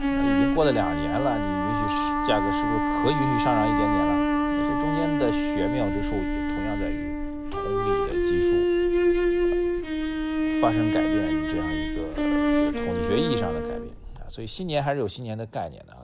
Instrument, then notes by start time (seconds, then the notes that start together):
viola
0.00 C#4
0.61 D4
7.52 G4
8.11 F4
9.82 D#4
12.17 D4
12.73 A#3